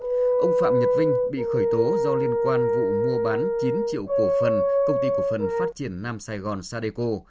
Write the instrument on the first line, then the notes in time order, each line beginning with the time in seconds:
horn
0.00 B4
1.36 A#4
4.06 C#5
5.39 A#4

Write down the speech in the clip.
ông Phạm Nhật Vinh bị khởi tố do liên quan vụ mua bán 9 triệu cổ phần công ty cổ phần phát triển Nam Sài Gòn Sadeco,